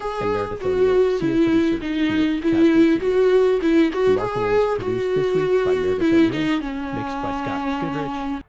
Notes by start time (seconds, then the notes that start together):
0.00 G#4
0.60 F#4
1.19 E4
1.81 D#4
2.42 E4
3.00 F#4
3.61 E4
3.92 F#4
4.17 G#4
4.81 F#4
6.00 E4
6.32 D#4
6.60 C#4